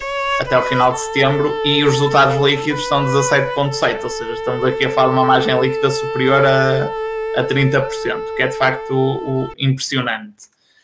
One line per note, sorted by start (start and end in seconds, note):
0.00 0.44 C#5
0.44 0.90 B4
0.91 2.69 A4
2.69 3.60 B4
3.64 9.54 A4